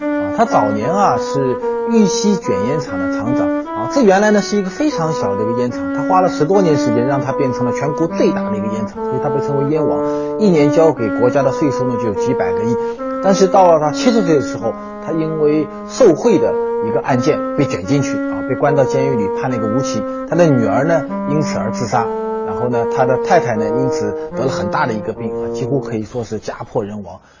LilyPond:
\new Staff \with { instrumentName = "bassoon" } { \time 4/4 \tempo 4 = 74 d'8 cis'8 b4 ais4 b8 cis'8 | d'8 e'8 fis'4 b4 cis'4 | d'4 b4 g4 a4 | d4 d'8 cis'8 b4 ais4 |
c'4 cis'4 gis2 | ais4 c'4 cis'4 ais4 | c'4 cis'4 g4 a4 | ais4 dis4 f4 ais,4 | }